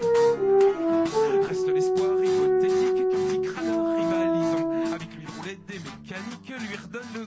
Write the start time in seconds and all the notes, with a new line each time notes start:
0.00 A#4
0.38 G4
0.74 E4
1.12 A4
1.28 G4
1.46 F#4
3.57 E4